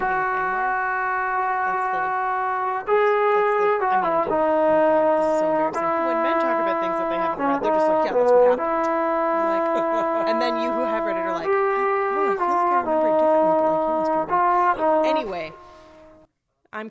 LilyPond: \new Staff \with { instrumentName = "trombone" } { \time 4/4 \tempo 4 = 126 fis'1~ | fis'2 gis'2 | fis'8 e'8 dis'2. | e'2.~ e'8 cis'8 |
dis'4 b4 e'2~ | e'1 | g'2 f'4 dis'4~ | dis'2 f'4 dis'4 | }